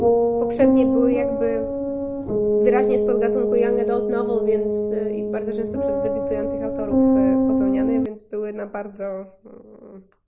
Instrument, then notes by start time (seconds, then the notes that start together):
tuba
0.00 A#3
0.58 C4
1.12 C#4
2.28 G#3
5.74 C#4
6.90 C4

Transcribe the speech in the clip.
poprzednie były jakby wyraźnie z podgatunku Young Adult Novel, więc y, i bardzo często przez debiutujących autorów y, popełniane, więc były na bardzo, mm,